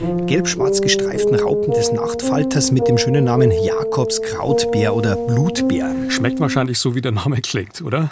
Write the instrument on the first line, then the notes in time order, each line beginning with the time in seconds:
tuba
0.00 F3
0.58 G3
1.13 G#3
1.68 A#3
2.22 C4
2.78 A#3
3.33 A3
4.46 A#3
5.56 C4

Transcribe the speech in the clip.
gelb-schwarz gestreiften Raupen des Nachtfalters mit dem schönen Namen Jakobskrautbär oder Blutbär. Schmeckt wahrscheinlich so, wie der Name klingt, oder?